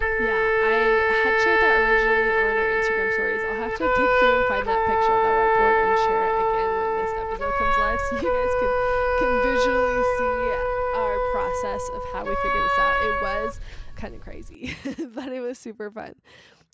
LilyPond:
\new Staff \with { instrumentName = "oboe" } { \time 4/4 \tempo 4 = 142 a'1~ | a'1~ | a'4 b'2 a'4~ | a'1~ |
a'4. cis''2 b'8~ | b'1~ | b'1~ | b'4 cis''2. | }